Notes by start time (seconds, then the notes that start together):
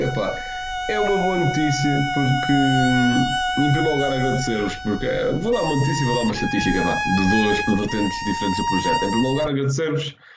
0.00 F#5
5.52 A#5
6.34 G#5
7.87 A#5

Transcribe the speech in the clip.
Epá, é uma boa notícia porque, hum, em primeiro lugar, agradecer-vos, porque eh, vou dar uma notícia e vou dar uma estatística vá, de duas vertentes diferentes do projeto. Em primeiro lugar, agradecer-vos